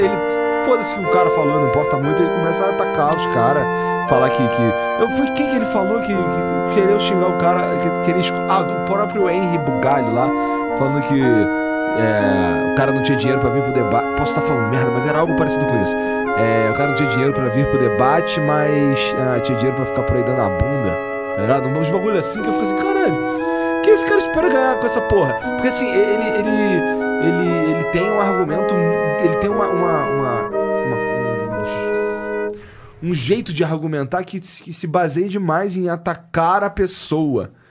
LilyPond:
<<
  \new Staff \with { instrumentName = "trumpet" } { \time 4/4 \tempo 4 = 59 f''2 g''4 a''4 | g''4. f''2~ f''8~ | f''2. fis''4 | gis''4 f''4. fis''8 gis''4 |
f''4 dis''2 e''4~ | e''2 fis''4 gis''4 | a''4 fis''4 gis''8 fis''8 e''4 | dis''4 cis''4 dis''4 b'4 | }
  \new Staff \with { instrumentName = "horn" } { \time 4/4 ais'4 c''4 ais'4 a'4 | d''4 c''4 a'2~ | a'4 ais'2. | gis'2 ais'4 gis'4~ |
gis'8 ais'8 c''2 cis''4~ | cis''2 b'2 | cis''4 b'8 a'8 gis'4. ais'8 | c''4 g'8 gis'8 ais'4 gis'4 | }
  \new Staff \with { instrumentName = "trombone" } { \time 4/4 d'4 f'4 e'4 f'4~ | f'4 e'4 c'2~ | c'4 d'8 dis'8 f'8 d'8 dis'4~ | dis'4 cis'8 c'16 cis'4~ cis'16 dis'4 |
f'8 g'8 gis'2.~ | gis'4 a'4 fis'4 e'4~ | e'4 dis'2 e'8 fis'8 | gis'4 e'4 dis'2 | }
  \new Staff \with { instrumentName = "tuba" } { \time 4/4 ais4 a4 g4 f4 | ais4 c'4 f2~ | f4 ais8 c'8 d'8 ais8 dis'4 | c'4 cis'4 ais4 c'4 |
cis'4 gis2 cis'4~ | cis'2 dis'4 e'4 | a4 b4 c'4 cis'4 | gis4 ais8 gis8 g4 gis4 | }
>>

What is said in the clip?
Ele foda-se que o cara falou, não importa muito, ele começa a atacar os caras, falar que. que... Eu, foi quem que ele falou que, que queria xingar o cara. Que, queria, ah, o próprio Henry Bugalho lá, falando que. É, o cara não tinha dinheiro pra vir pro debate. Posso estar falando merda, mas era algo parecido com isso. É, o cara não tinha dinheiro pra vir pro debate, mas ah, tinha dinheiro pra ficar por aí dando a bunda. Tá ligado? Uns bagulho assim que eu fico assim, caralho. Que esse cara espera ganhar com essa porra? Porque assim, ele, ele, ele, ele tem um argumento. Ele tem uma. uma, uma, uma- um, um jeito de argumentar que, que se baseia demais em atacar a pessoa,